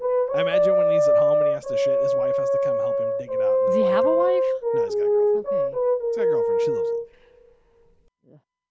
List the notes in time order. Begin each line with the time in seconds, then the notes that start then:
0.00 B4
0.28 C#5
0.50 D5
1.62 C#5
3.27 C5
4.62 A#4
4.87 G#4
5.44 C#5
5.72 B4
6.00 A#4